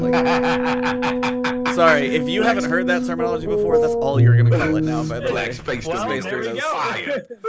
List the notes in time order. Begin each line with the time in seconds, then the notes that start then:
0.00 B3
3.18 A#3
3.45 G#3
3.69 A#3
4.13 A#2
4.59 D#3